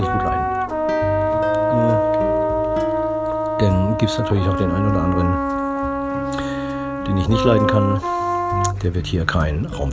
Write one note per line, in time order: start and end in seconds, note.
0.00 0.69 F#4
0.69 4.35 D#4
4.36 7.29 C#4
7.29 8.01 C4
8.01 8.74 F4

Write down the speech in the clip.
nicht gut leiden. Mhm. Denn gibt es natürlich auch den einen oder anderen, den ich nicht leiden kann der wird hier keinen Raum